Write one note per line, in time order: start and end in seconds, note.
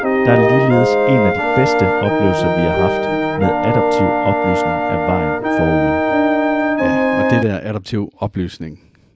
0.00 0.35 C4
0.00 1.35 D#4
0.00 0.68 G4
0.00 0.69 D#5
0.35 0.69 A#3
0.68 1.36 C5
0.68 2.04 F5
0.74 1.39 G#3
1.37 2.06 A#3
1.37 2.04 D4
1.37 6.77 A#4
2.04 2.37 D#3
2.04 3.40 D#4
2.04 3.38 G5
2.37 2.71 F3
2.74 3.08 G3
3.08 3.37 D#3
3.37 5.40 A#3
3.37 5.41 D4
3.37 5.42 F5
5.41 6.09 D#4
5.41 7.43 D#4
5.41 6.77 G5
6.10 6.77 D4
6.77 7.43 C4
6.77 7.43 C5
6.77 7.43 G#5